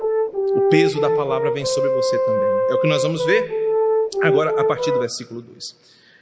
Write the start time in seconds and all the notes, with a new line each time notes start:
0.00 A4
0.33 G4
0.94 A4
1.27 A#4
1.60 C5
3.16 B4
3.48 A4
4.12 G4
4.45 A4
4.75 B4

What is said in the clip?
o peso da palavra vem sobre você também. É o que nós vamos ver agora a partir do versículo 2.